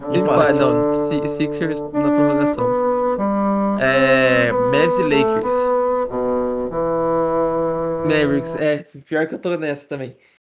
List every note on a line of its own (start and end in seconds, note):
0.00 1.89 D3
1.92 2.56 D4
2.56 3.17 B3
3.17 3.80 G3
3.83 4.47 C4
4.49 5.10 B3
5.10 5.42 A3
5.42 6.06 B3
6.09 6.69 B2
6.69 8.61 E3